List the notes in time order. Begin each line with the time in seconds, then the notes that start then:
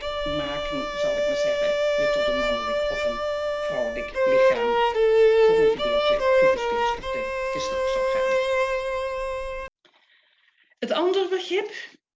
0.00 D5
4.14 C5
4.55 A#4
4.94 A4
5.78 D5
6.19 C5
6.56 A#4
7.02 C5